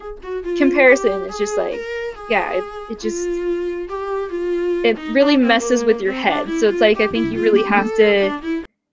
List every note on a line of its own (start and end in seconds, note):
0.00 0.18 G#4
0.23 0.43 F#4
0.43 0.86 F4
0.87 1.28 G4
1.28 1.71 G#4
1.73 2.14 A#4
2.14 3.01 G#4
3.02 3.88 F4
3.88 4.29 G4
4.29 4.94 F4
4.96 5.18 D#4
5.18 5.40 D4
5.40 5.59 C4
5.59 6.02 A#3
6.06 6.27 C4
6.27 6.46 D4
6.46 6.68 E4
6.68 6.90 F4
6.95 7.14 G4
7.14 7.34 E4
7.34 7.54 F4
7.54 7.74 G4
7.74 8.17 A4
8.21 8.42 D4
8.42 8.63 E4